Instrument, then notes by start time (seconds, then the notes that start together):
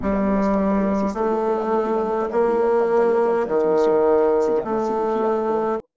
bassoon
0.02 G3
1.14 A3
2.31 A#3
3.47 D#3
4.64 A3